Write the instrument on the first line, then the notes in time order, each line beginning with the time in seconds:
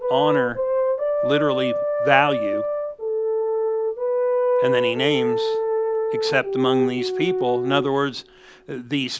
horn
0.00 B4
0.55 C5
0.98 D5
2.99 A4
3.96 B4
4.94 A4
6.42 G4
6.91 F#4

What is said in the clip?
honor, literally value. And then he names, except among these people. In other words, these